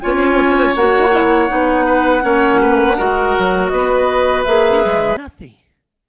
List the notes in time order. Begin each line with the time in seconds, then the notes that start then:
0.00 C#4 F4 C#5 G#5
0.75 A#3 F#4 F#5
1.11 E4
1.48 B3 D#4
1.85 B4
2.21 A#3 C#4 C#5
2.61 B4
2.97 G#3 F#4 A#4
3.38 F#3
3.68 B3 B4 D#5
4.44 A#3 G#4 E5
4.85 G#3